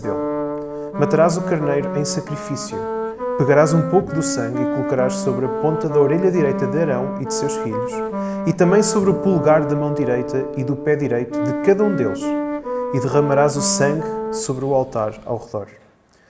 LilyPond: \new Staff \with { instrumentName = "bassoon" } { \time 4/4 \tempo 4 = 133 d2 g4 fis8 e8 | fis4 gis4 a4 b4 | c'4 cis'4 d'4 g4 | a4 d4 g2 |
a4 b8 a8 g4 a4 | d1~ | d4 d'4 cis'4 d'4 | b4 a4 g4 a4 | }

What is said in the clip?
dele. Matarás o carneiro em sacrifício. Pegarás um pouco do sangue e colocarás sobre a ponta da orelha direita de Arão e de seus filhos, e também sobre o polegar da mão direita e do pé direito de cada um deles, e derramarás o sangue sobre o altar ao redor.